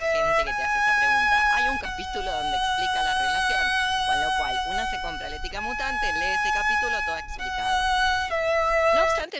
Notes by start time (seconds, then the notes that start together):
0.00 E5
0.46 G#5
1.83 F#5
5.55 G#5
7.38 F#5
8.30 E5